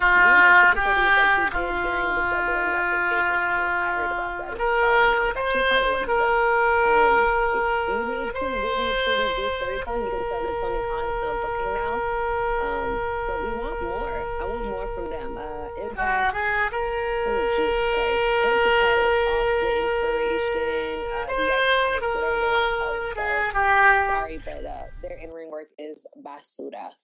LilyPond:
\new Staff \with { instrumentName = "oboe" } { \time 4/4 \tempo 4 = 79 f'4 g'4 f'2~ | f'2 ais'4 c''4 | ais'2. c''4~ | c''4 ais'2.~ |
ais'1~ | ais'4 fis'8 gis'8 ais'2~ | ais'1 | c''4 ais'4. gis'8 g'4 | }